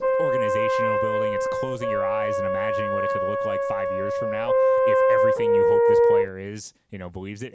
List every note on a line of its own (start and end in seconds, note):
0.00 1.80 C5
1.80 4.47 C#5
4.47 5.36 C5
5.36 6.26 A#4